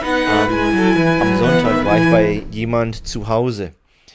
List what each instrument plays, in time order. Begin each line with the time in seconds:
0.00 cello B3, viola D#4, violin B4 F#5
0.26 cello A3
0.48 cello G#3, viola E4, violin G#5
0.73 cello F#3, violin A4
0.95 cello E3, violin B4
1.22 cello F#3
1.42 cello E3, viola B3, violin F#5
1.64 cello D#3, violin E5
1.85 cello E3, viola E4, violin G#5